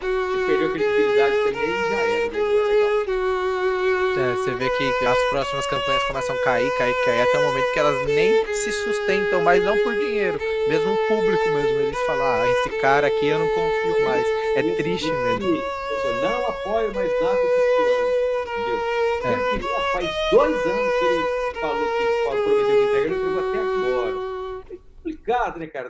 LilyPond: \new Staff \with { instrumentName = "violin" } { \time 4/4 \tempo 4 = 78 fis'4 gis'4 ais'4 gis'4 | fis'2 b'4 cis''4 | b'2~ b'8 a'8 gis'4~ | gis'4. a'2 b'8~ |
b'8 a'2. b'8 | cis''2 b'2 | ais'4 b'8 cis''8 dis''8 b'4. | ais'4 gis'4 fis'2 | }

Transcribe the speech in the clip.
Se perdeu a credibilidade também aí já era, né? Não é legal. É, você vê que as próximas campanhas começam a cair, cair, cair, até o momento que elas nem se sustentam mais, não por dinheiro, mesmo o público mesmo, eles falam, ah, esse cara aqui eu não confio mais. É esse, triste esse, mesmo. Esse, não apoio mais nada de fulano, entendeu? É. Porque faz dois anos que ele falou que prometeu que entrega, não entregou até agora. É complicado, né, cara?